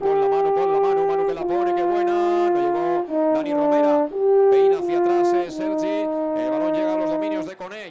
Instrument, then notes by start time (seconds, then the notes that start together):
horn
0.01 G4
1.39 F4
3.07 D#4
3.42 D4
4.11 G4
4.78 F4
5.47 D#4